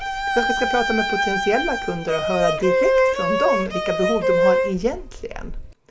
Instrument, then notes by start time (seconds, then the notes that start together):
violin
0.00 G5
2.07 D#5
2.62 C5
3.14 C#5
3.70 D#5
4.21 C5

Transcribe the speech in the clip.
Du kanske ska prata med potentiella kunder och höra direkt från dem vilka behov de har egentligen.